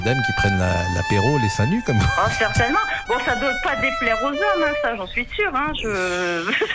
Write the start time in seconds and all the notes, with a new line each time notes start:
0.00 G5
0.61 A5
1.85 G5
3.05 F#5
3.69 E5
4.33 D5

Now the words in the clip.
dames qui prennent la- l'apéro, les seins nus comme vous. Ah, certainement. Bon, ça doit pas déplaire aux hommes, hein, ça, j'en suis sûre. Hein, je...